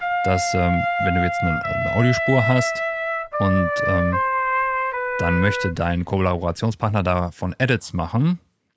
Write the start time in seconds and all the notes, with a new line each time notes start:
0.00 F5
1.62 E5
3.32 D5
4.12 C5
4.92 B4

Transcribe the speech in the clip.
dass ähm, wenn du jetzt eine, eine Audiospur hast und ähm, dann möchte dein Kollaborationspartner davon Edits machen,